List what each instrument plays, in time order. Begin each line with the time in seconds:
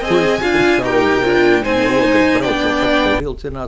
0.00 cello C4, viola G#4, violin D#5 G#5
0.41 cello D4, viola F4, violin F5
0.82 cello D#4, viola G4, violin A#4 G5
1.23 cello D4, viola F4
1.61 cello C4, viola D#4, violin C5 G#5
2.03 cello D#4
2.41 cello B3, viola D4, violin D5 G5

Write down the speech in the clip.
puikas pusauģi ja, un ogres braucot atpakaļ vilcienā